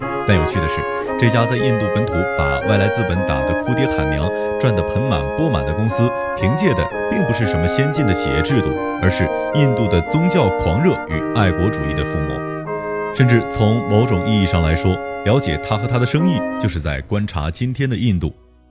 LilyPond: <<
  \new Staff \with { instrumentName = "trumpet" } { \time 4/4 \tempo 4 = 115 gis'4 cis''4 dis''2 | f''4 g''4 gis''4 g''4 | gis''1~ | gis''16 ais''4 gis''4 fis''4 f''8.~ |
f''16 g''2 f''4.~ f''16~ | f''4~ f''16 dis''2~ dis''8.~ | dis''16 c''4 f''2~ f''8.~ | f''2. dis''4 | }
  \new Staff \with { instrumentName = "horn" } { \time 4/4 f'8 fis'8 gis'4. ais'8 c''4 | cis''2 c''4 ais'4 | c''2.~ c''16 cis''8.~ | cis''4~ cis''16 c''8 d''8 dis''4 ais'8.~ |
ais'4~ ais'16 c''2 ais'8.~ | ais'1~ | ais'16 gis'2.~ gis'8.~ | gis'1 | }
  \new Staff \with { instrumentName = "trombone" } { \time 4/4 cis'8 dis'8 f'4 dis'4 gis'4~ | gis'4 ais'4 dis'2~ | dis'2.~ dis'16 f'8.~ | f'16 fis'8 f'8 dis'4 gis'4.~ gis'16~ |
gis'16 g'8 f'8 dis'2 d'8.~ | d'4~ d'16 g'2~ g'8.~ | g'16 dis'4 cis'2~ cis'8.~ | cis'2. dis'4 | }
  \new Staff \with { instrumentName = "tuba" } { \time 4/4 cis4 cis'4 c'4 gis4 | cis'4 c'8 ais8 c'8 d'8 dis'4 | gis2.~ gis16 cis'8.~ | cis'16 fis4 gis8 ais8 c'4 d'8.~ |
d'16 dis'8 d'8 c'8 ais8 gis4 ais8.~ | ais4~ ais16 dis2~ dis8.~ | dis16 gis4 cis'2~ cis'8.~ | cis'2. c'4 | }
>>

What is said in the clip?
但有趣的是，这家在印度本土把外来资本打得哭爹喊娘、赚得盆满钵满的公司，凭借的并不是什么先进的企业制度，而是印度的宗教狂热与爱国主义的附魔。甚至从某种意义上来说，了解他和他的生意，就是在观察今天的印度。